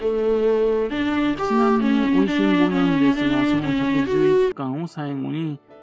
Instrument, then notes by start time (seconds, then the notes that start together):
viola
0.00 A3
0.89 D4
1.38 G4
1.80 C#4
2.27 D4
2.70 C#4
3.15 D4
3.63 C#4
4.06 F#4